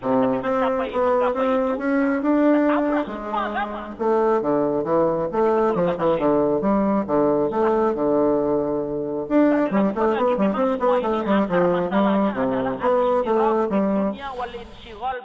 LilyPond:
\new Staff \with { instrumentName = "bassoon" } { \time 4/4 \tempo 4 = 136 c4 c'4 b4 c'4 | cis'4 d'2 gis4~ | gis4 a4 d4 e4 | a4 f8 e8 d4 g4 |
d4 a4 d2~ | d4 d'4 g8 a8 b8 g8 | c'8 b8 a8 g8 f4 g4 | c4 b4 a4 g4 | }